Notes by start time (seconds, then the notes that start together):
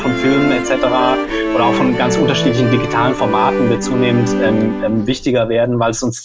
0.00 A3 C4 F4 F5
0.63 A#3 D4 D5
0.96 G4
1.28 A3 E4 A4 C#5
1.61 G3
1.89 F#3 A3 D5
2.22 E3
2.54 D3 D4 G4
2.86 F#4
3.17 G3 G4 B4
3.80 B3 D4 G4